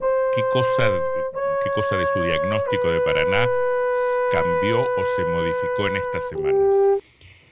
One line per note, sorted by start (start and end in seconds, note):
0.00 1.34 C5
1.34 2.66 C#5
2.66 6.33 B4
6.33 7.00 G4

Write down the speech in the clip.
¿qué, cosa, ¿Qué cosa de su diagnóstico de Paraná cambió o se modificó en estas semanas?